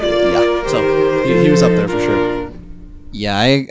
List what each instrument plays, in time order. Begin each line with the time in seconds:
0.00 cello A#3, viola F4, violin D5
0.34 violin A#4
0.62 cello D#3, viola G4, violin C5
1.25 cello F3, viola F4, violin A4
1.57 viola D#4
1.86 cello A#2, viola D4, violin F4 A#4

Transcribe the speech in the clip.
uh, yeah, so he he was up there for sure. Yeah, I,